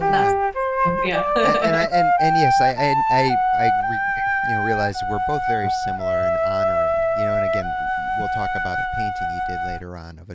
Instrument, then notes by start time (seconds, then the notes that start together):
flute
0.00 G4
0.54 C5
1.12 D5
1.61 E5
1.90 F5
2.17 G5
2.75 A5
3.28 F#5
3.81 G5
4.92 F#5
5.99 E5
7.61 F#5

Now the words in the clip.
yeah. yeah. and, and, I, and and yes, I I I, I re, you know realized we're both very similar in honoring. You know, and again, we'll talk about a painting you did later on of a